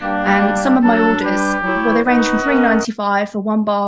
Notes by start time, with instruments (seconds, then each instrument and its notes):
0.00 bassoon G2, clarinet A#3, oboe D4, flute G4
0.40 bassoon G3
0.81 bassoon F#3, clarinet D4, oboe A4, flute A4
1.20 bassoon G3, oboe G4, flute B4
1.61 bassoon F#3, clarinet E4, flute C#5
1.84 bassoon E3
2.04 bassoon B3, clarinet D#4, oboe F#4, flute D#5
2.41 bassoon A#3, clarinet C#4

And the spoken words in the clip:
And some of my orders, well, they range from three ninety five for one bar